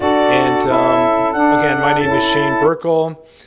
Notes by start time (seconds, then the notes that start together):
0.00 D4 F#4 A4 D5
0.66 C#4 E4 E5
1.32 D4 F#5
2.00 C#4 E4 A5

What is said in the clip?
And um, again, my name is Shane Birkel.